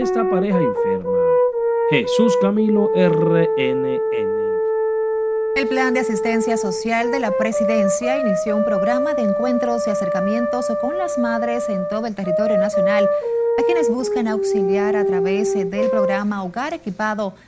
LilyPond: \new Staff \with { instrumentName = "horn" } { \time 4/4 \tempo 4 = 118 fis'4 b'8 ais'8 b'4 ais'4 | b'4 a'2.~ | a'1~ | a'4.~ a'16 ais'8 c''8 d''4 dis''16~ |
dis''8. d''2.~ d''16~ | d''1 | dis''4 d''4 ais'4. gis'8 | g'2. c''4 | }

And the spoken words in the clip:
esta pareja enferma. Jesús Camilo RNN. El Plan de Asistencia Social de la Presidencia inició un programa de encuentros y acercamientos con las madres en todo el territorio nacional a quienes buscan auxiliar a través del programa Hogar Equipado